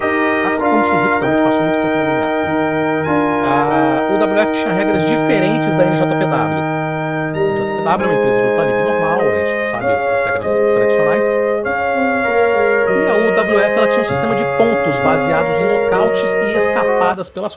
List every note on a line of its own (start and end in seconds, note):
0.00 0.59 D#4
0.00 0.58 G4
0.00 7.95 A#4
0.00 0.60 D#5
0.59 1.20 D4
0.59 1.21 F4
0.59 1.22 F5
1.22 2.44 D#4
1.22 3.05 D#4
1.22 3.03 G5
2.44 3.05 D#3
3.03 3.68 D4
3.03 3.66 F4
3.03 3.64 G#5
3.68 4.90 D#4
3.68 9.19 D#4
3.68 7.34 G5
4.93 7.33 D#3
7.33 7.95 G3
7.33 7.95 A#5
7.95 9.81 G#3
7.95 9.79 C5
7.95 9.18 G#5
9.18 12.23 G#4
9.18 9.79 D#5
9.80 10.42 C#4
9.80 10.42 C#5
9.80 10.41 F5
10.41 11.65 G#3
10.41 11.62 C5
10.41 11.64 D#5
11.62 11.95 C#4
11.62 13.46 C#5
11.62 12.86 F5
11.95 12.25 C4
12.23 12.53 A#3
12.23 13.46 A#4
12.53 12.84 G#3
12.86 13.47 F#3
12.86 14.08 D#5
13.46 14.08 G#3
13.46 15.31 G#4
13.46 14.07 C5
14.07 14.70 C#3
14.07 16.51 C#5
14.07 15.92 F5
14.70 15.01 C#4
15.02 15.32 C4
15.31 15.58 A#3
15.31 16.53 A#4
15.58 15.89 G#3
15.92 16.51 F#3
15.92 17.14 D#5
16.51 17.12 G#3
16.51 16.84 G#4
16.51 17.14 C5
16.86 17.14 F#4